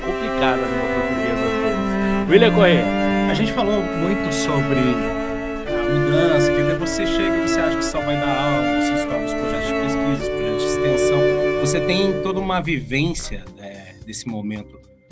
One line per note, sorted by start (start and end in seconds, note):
0.00 2.27 C4
0.00 0.56 C4
0.00 1.11 G4
0.00 2.26 E5
0.56 1.12 B3
1.11 12.43 A4
1.17 1.72 A3
1.72 2.26 G3
2.26 2.82 F3
2.26 3.38 D4
2.26 3.42 F5
2.82 3.39 G3
3.38 5.66 A3
3.38 5.65 C#4
3.38 5.66 E5
5.66 6.79 D4
5.66 6.79 F4
5.66 6.79 D5
6.79 7.93 C#4
6.79 7.92 E4
6.79 7.94 E5
7.92 9.62 D4
7.92 9.05 D4
7.92 9.07 F5
9.05 10.18 A3
9.05 10.20 E5
9.64 10.19 C#4
10.19 12.46 D3
10.19 12.45 F#4
10.19 12.46 D5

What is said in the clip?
Complicada a língua portuguesa às vezes. William Correia. A gente falou muito sobre a mudança, que você chega, você acha que só vai dar aula, você descobre os projetos de pesquisa, os projetos de extensão, você tem toda uma vivência é, desse momento